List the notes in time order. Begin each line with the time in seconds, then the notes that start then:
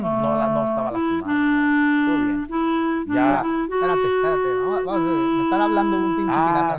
0.00 A3
0.91 E4
1.24 D4
2.48 E4
3.05 D4
3.40 E4
3.68 F#4
4.88 E4